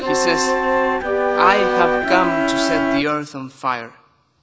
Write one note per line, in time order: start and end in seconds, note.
0.00 1.00 C4
0.00 1.02 F#4
0.00 1.00 C5
0.00 1.00 A5
1.00 2.01 B3
1.00 1.52 G4
1.00 2.02 D5
1.00 3.00 G5
1.54 2.03 F#4
2.02 3.02 C#4
2.02 3.02 E4
2.02 3.02 E5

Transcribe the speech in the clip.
He says, I have come to set the earth on fire,